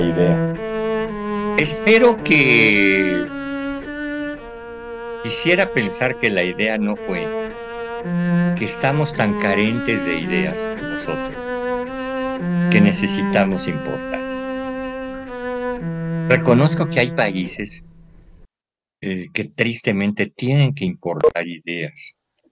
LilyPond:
\new Staff \with { instrumentName = "cello" } { \time 4/4 \tempo 4 = 110 e4 a4 gis4 a4 | d4 d'4 cis'4 d'4 | ais1~ | ais8. a4 ais4 f4 ais16~ |
ais8. gis4 cis'4 fis8 a8 d'16~ | d'16 c'8 b4 c'4 f4 g16~ | g8. c'2.~ c'16 | b4 e2. | }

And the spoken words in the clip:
idea? Espero que quisiera pensar que la idea no fue que estamos tan carentes de ideas nosotros que necesitamos importar. Reconozco que hay países eh, que tristemente tienen que importar ideas,